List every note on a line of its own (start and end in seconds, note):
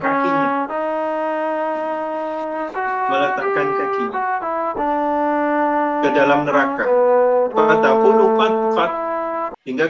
0.01 0.68 C#4
0.68 2.73 D#4
2.75 3.41 F#4
3.41 4.09 G4
4.12 4.41 F#4
4.41 4.75 E4
4.77 6.47 D4
6.47 6.81 C#4
6.82 7.50 B3
7.51 8.84 A3
8.84 9.52 E4